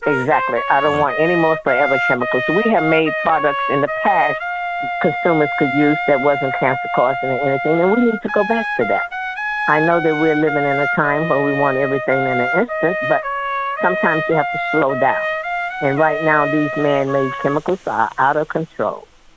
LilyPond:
\new Staff \with { instrumentName = "trumpet" } { \time 4/4 \tempo 4 = 109 ais'8 c''8 cis''4 dis''4 f''4 | dis''4 f''8 dis''8 cis''4 dis''4 | f''1~ | f''2. gis''4 |
f''8 fis''8 gis''4 fis''4 f''4 | dis''2 f''4 dis''4 | cis''4 dis''4 f''4 dis''4 | f''8 fis''8 dis''2 cis''4 | }